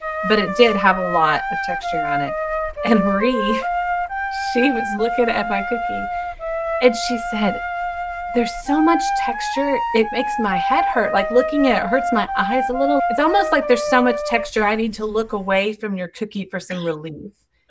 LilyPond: \new Staff \with { instrumentName = "flute" } { \time 4/4 \tempo 4 = 132 dis''4 d''4 dis''4 g''4 | f''4 dis''4 d''4 c''4 | f''4 g''2 f''4~ | f''2 e''4 f''4~ |
f''2. g''4~ | g''8 gis''8 ais''4 gis''4 g''4 | dis''2 f''4 g''4 | f''4 dis''4 d''2 | }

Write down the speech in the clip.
but it did have a lot of texture on it. And Marie, she was looking at my cookie and she said, there's so much texture. It makes my head hurt. Like looking at it hurts my eyes a little. It's almost like there's so much texture. I need to look away from your cookie for some relief.